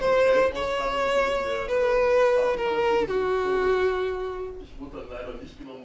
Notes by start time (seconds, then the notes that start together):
0.00 C5
0.55 C#5
1.68 B4
2.56 A#4
3.07 F#4